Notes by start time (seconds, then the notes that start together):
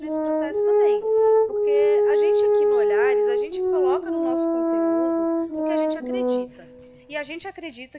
0.00 D#4
0.50 G#4
1.01 A4
1.48 G#4
3.51 F#4
4.00 E4
5.49 D#4
6.00 B3